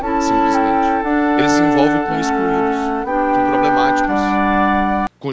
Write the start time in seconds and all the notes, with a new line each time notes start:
0.00 C#4 E4 A4 A5
0.52 G5
1.03 D4 F#5
2.05 A3 C#4
3.04 B3 D4 G4 G5
4.07 G3 D5 F#5